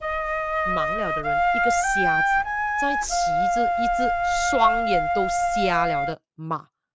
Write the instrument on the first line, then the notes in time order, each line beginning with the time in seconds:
flute
0.00 D#5
1.23 F5
1.82 G5
2.44 G#5
3.09 F5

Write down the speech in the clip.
盲了的人，一个瞎子在骑着一只双眼都瞎了的马，